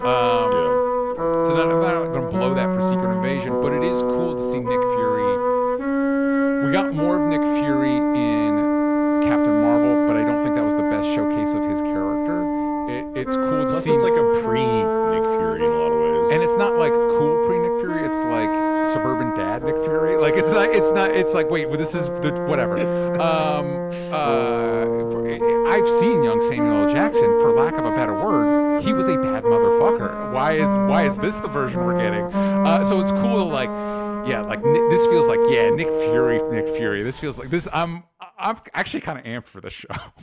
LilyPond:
\new Staff \with { instrumentName = "bassoon" } { \time 4/4 \tempo 4 = 52 b4 e4 fis4 b,4 | b4 cis'4 d'2~ | d'2.~ d'8 c'8 | ais8 a4 ais2 dis'8~ |
dis'4 dis2 f4~ | f4 ais,4 ais4 d'8 ais8 | dis'8 d'8 c'8 ais8 gis8 g8 gis8 f8 | g4 gis4 ais4 dis4 | }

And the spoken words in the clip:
Um, yeah so I'm not going to blow that for Secret Invasion, but it is cool to see Nick Fury. We got more of Nick Fury in Captain Marvel, but I don't think that was the best showcase of his character. It, it's cool to plus see, it's like a pre Nick Fury in a lot of ways and it's not like cool pre Nick Fury. It's like suburban dad Nick Fury. Like it's not. It's not. It's like wait, well, this is the whatever. um, uh, for, I've seen young Samuel L. Jackson, for lack of a better word. He was a bad motherfucker. Why is why is this the version we're getting? Uh, so it's cool to like, yeah, like this feels like yeah, Nick Fury, Nick Fury. This feels like this. I'm I'm actually kind of amped for this show.